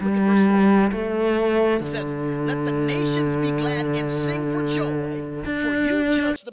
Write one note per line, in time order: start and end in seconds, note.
0.00 0.91 G3
0.91 1.80 A3
1.80 5.44 D3
5.45 6.36 D4